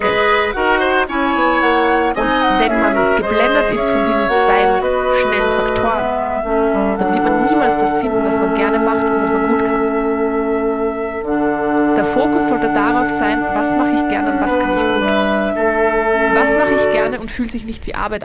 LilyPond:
<<
  \new Staff \with { instrumentName = "flute" } { \time 4/4 \tempo 4 = 112 dis''4 fis''4 gis''4 fis''4 | gis''8 fis''8 e''4 dis''4 e''4 | fis''4 dis''2 e''4~ | e''4 fis''2 e''4~ |
e''1~ | e''4 fis''2.~ | fis''1 | e''2~ e''8 d''4. | }
  \new Staff \with { instrumentName = "oboe" } { \time 4/4 b'4 ais'8 c''8 cis''2 | dis''4 gis'8 ais'8 c''4 cis''4~ | cis''4 b'2. | a'1~ |
a'1~ | a'1~ | a'2. b'4~ | b'4 a'2. | }
  \new Staff \with { instrumentName = "clarinet" } { \time 4/4 gis'4 fis'4 e'2 | dis'4 e'8 fis'8 gis'2 | fis'2. b4 | cis'4 d'2 cis'4~ |
cis'1~ | cis'4 d'2.~ | d'1~ | d'2 cis'4 fis'4 | }
  \new Staff \with { instrumentName = "bassoon" } { \time 4/4 gis4 dis'4 cis'8 b8 ais4 | c'4 cis'4 gis4 cis'4 | ais4 b4 a4 gis4 | a8 g8 fis8 e8 d4 a4~ |
a1~ | a4 d2.~ | d4 d'4. cis'8 b8 a8 | g4 a2 d4 | }
>>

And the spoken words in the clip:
Geld. Und wenn man geblendet ist von diesen zwei schnellen Faktoren, dann wird man niemals das finden, was man gerne macht und was man gut kann. Der Fokus sollte darauf sein, was mache ich gerne und was kann ich gut. Was mache ich gerne und fühlt sich nicht wie Arbeit